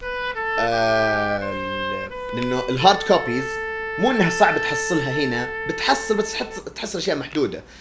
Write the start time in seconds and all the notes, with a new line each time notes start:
0.01 B4
0.35 A4
0.70 G4
1.40 C5
2.10 B4
2.78 A4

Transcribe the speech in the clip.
ال- لأنه ال hard copies مو إنها صعب تحصلها هنا بتحصل بس تحصل أشياء محدودة.